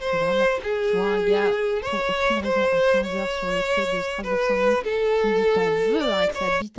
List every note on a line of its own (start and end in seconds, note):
0.00 0.60 C5
0.63 1.82 G#4
1.82 2.42 C#5
2.44 3.03 C5
3.03 4.23 C#5
4.23 4.83 B4
4.83 6.00 A4
6.00 6.30 D5
6.34 6.62 C#5